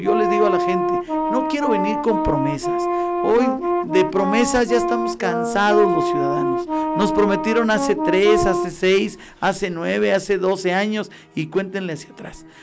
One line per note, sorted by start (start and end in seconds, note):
0.00 1.03 F4
1.05 1.56 D#4
1.56 2.06 D4
2.06 2.57 D#4
2.58 3.33 F4
3.33 3.59 C4
3.59 3.85 F4
3.85 4.10 D#4
4.10 4.62 C#4
4.63 5.14 F4
5.17 5.65 A#3
5.65 6.64 F4
6.64 7.67 D#4
7.69 7.95 C#4
7.95 8.20 D#4
8.20 8.71 F4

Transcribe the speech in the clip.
Yo les digo a la gente, no quiero venir con promesas. Hoy de promesas ya estamos cansados los ciudadanos. Nos prometieron hace tres, hace seis, hace nueve, hace doce años y cuéntenle hacia atrás.